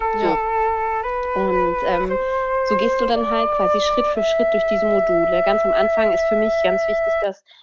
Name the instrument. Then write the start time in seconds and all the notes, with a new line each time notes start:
flute
0.00 A4
1.03 B4
2.09 C5
3.13 D5
4.15 E5